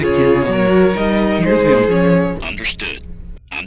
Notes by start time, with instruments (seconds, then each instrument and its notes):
0.00 cello C#3, viola F4, violin G#4 C#5
0.46 cello F#3, viola F#4, violin A#4
0.94 cello G3, viola D#4, violin D#5
1.43 cello G#3, violin G#4 C5
1.87 cello F3, viola C#4, violin C#5